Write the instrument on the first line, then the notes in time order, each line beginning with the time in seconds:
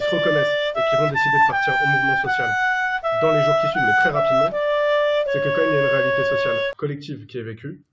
clarinet
0.00 D5
0.74 E5
1.13 A5
1.51 G5
2.25 F#5
3.02 E5
3.73 F#5
4.13 E5
4.51 D5
5.25 C#5